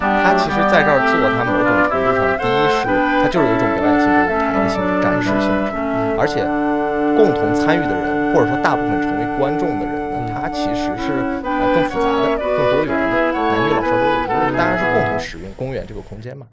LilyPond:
<<
  \new Staff \with { instrumentName = "flute" } { \time 4/4 \tempo 4 = 126 g'4 d''4 e''4 d''4 | e''4 fis''4 g''4 e''4 | fis''4 e''4 d''4 e''4~ | e''4 fis''2.~ |
fis''1~ | fis''1 | g''4 fis''8 e''8 d''4 e''4 | fis''8 gis''16 a''16 gis''4 fis''8 e''4. | }
  \new Staff \with { instrumentName = "oboe" } { \time 4/4 d'4 g'2~ g'8 f'8 | e'8 g'8 c''4 b'4 a'4~ | a'2. b'4 | a'1~ |
a'1~ | a'1 | b'4 cis''4 b'4 gis'4 | cis''4 b'4 a'8 gis'4. | }
  \new Staff \with { instrumentName = "clarinet" } { \time 4/4 b8 a8 b4 c'4 d'4 | g'4 a'4 d'4 e'4 | d'4 cis'4 d'2 | cis'4 d'2.~ |
d'1~ | d'2. e'4 | d'4 cis'4 fis'4 e'4~ | e'2 dis'4 b4 | }
  \new Staff \with { instrumentName = "bassoon" } { \time 4/4 g8 fis8 g4 a4 b4 | c'4 a4 b4 cis'4 | d'4 a8 g8 fis4 g4 | a4 d2.~ |
d1~ | d2 d'4 cis'4 | b4 ais4 b4 cis'8 b8 | a4 b4 b,4 e4 | }
>>